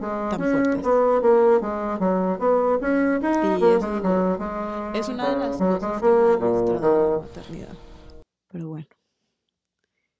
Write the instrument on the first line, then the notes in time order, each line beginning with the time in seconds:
bassoon
0.00 G#3
0.37 C#4
0.83 B3
1.21 A#3
1.60 G#3
1.99 F#3
2.39 B3
2.81 C#4
3.21 D#4
3.60 A#3
3.80 G#3
4.02 F#3
4.38 G#3
5.20 C#3
5.59 F#3
5.81 G#3
6.00 A#3
6.39 A#2
6.81 D#3